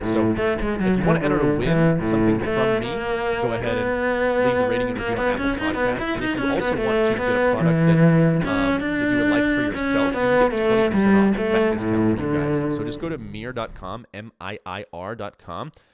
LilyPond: \new Staff \with { instrumentName = "cello" } { \time 4/4 \tempo 4 = 148 a,4 a8 gis8 fis8 e8 d4 | e4 a,4 a4 ais4~ | ais4 b2.~ | b16 ais8 b8 cis'8 dis'8 b8 e'8 dis'8 cis'16~ |
cis'16 b8 a4 b4 e4~ e16~ | e8. cis'4 d'2~ d'16 | cis'4 b4 a4 g4 | a4 a,4 d2 | }